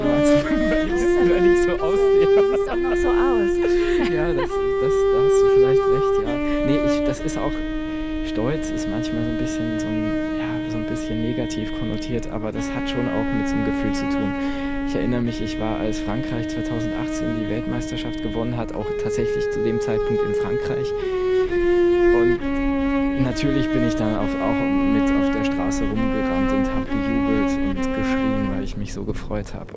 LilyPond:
\new Staff \with { instrumentName = "viola" } { \time 4/4 \tempo 4 = 67 d'8 dis'8 f'4 g'4 f'4~ | f'4 g'2 d'4 | dis'1~ | dis'2 cis'2~ |
cis'4 dis'2.~ | dis'4 gis'2~ gis'8 fis'8 | f'4 cis'4 dis'4 cis'4~ | cis'4 c'4 cis'4 c'4 | }